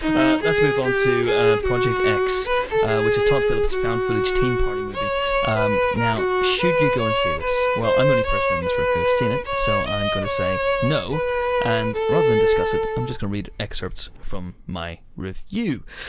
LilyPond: \new Staff \with { instrumentName = "violin" } { \time 4/4 \tempo 4 = 146 dis'4 gis'4 g'4 gis'4 | fis'2 b'8 a'8 gis'4~ | gis'4 fis'2. | cis''4. b'4 ais'8 fis'4 |
b'4 cis''4 b'4 c''4 | cis''4 b'2 cis''4 | dis''4 cis''2 b'4~ | b'4 a'2. | }